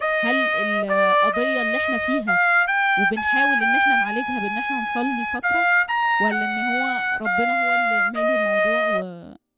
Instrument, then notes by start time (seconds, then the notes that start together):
trumpet
0.00 D#5
0.88 D5
1.33 D#5
2.26 F5
2.67 G5
3.15 G#5
3.60 G5
4.05 G#5
5.42 F5
5.88 A#5
6.31 F#5
7.24 F5
8.14 D#5